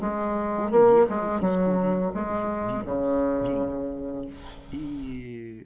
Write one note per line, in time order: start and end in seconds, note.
0.00 0.71 G#3
0.71 1.06 A#3
1.09 1.41 G#3
1.41 2.11 F#3
2.14 2.84 G#3
2.85 4.26 C#3